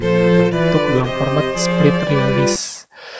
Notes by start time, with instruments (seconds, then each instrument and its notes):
0.00 cello F3, viola F4, violin A4 C5
0.51 cello E3, violin B4 D5
0.76 cello D3
1.03 cello C3, viola G4, violin C5 D#5
1.53 cello F3, viola G#4, violin D5
2.06 cello G3, viola G4, violin B4
2.32 viola F4